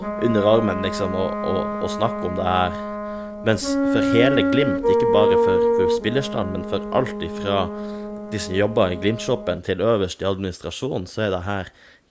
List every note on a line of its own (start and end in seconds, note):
0.00 3.60 G#3
3.60 4.80 C#4
4.82 5.98 A#3
5.98 9.58 G#3